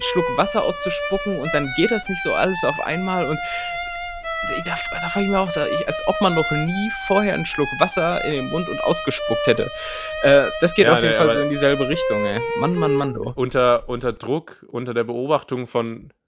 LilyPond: \new Staff \with { instrumentName = "violin" } { \time 4/4 \tempo 4 = 146 b'4 d''2~ d''8 e''8 | fis''4 g''4 a''4 f''4~ | f''2~ f''16 e''4 f''8.~ | f''4~ f''16 d''4 dis''4 f''8.~ |
f''16 g''2 gis''4 g''8 f''16~ | f''16 dis''2 d''4 dis''8.~ | dis''2. d''4 | dis''4 c''4 ais'4 gis'4 | }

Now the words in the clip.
Schluck Wasser auszuspucken und dann geht das nicht so alles auf einmal und da, fra- da frage ich mir auch, so, ich, als ob man noch nie vorher einen Schluck Wasser in den Mund und ausgespuckt hätte. Äh, das geht Ja, auf jeden nee, Fall so in dieselbe Richtung, ey. Mann, Mann, Mann, du. Unter, unter Druck, unter der Beobachtung von